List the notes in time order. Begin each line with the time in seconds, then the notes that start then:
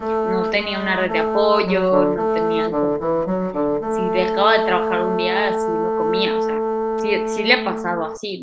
0.00 A3
0.57 G#3
1.08 A3
1.66 F#3
1.90 D3
2.16 A3
2.70 D3
3.00 E3
3.26 F#3
3.52 D3
3.80 A3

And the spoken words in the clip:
no tenía una red de apoyo, no tenían como, si dejaba de trabajar un día, así no comía, o sea, sí, sí le ha pasado así,